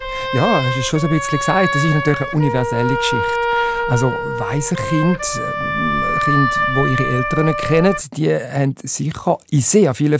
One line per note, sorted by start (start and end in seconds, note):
0.00 0.91 C5
0.94 2.36 C#5
2.39 4.74 A#4
4.74 5.18 C5
5.18 8.01 D5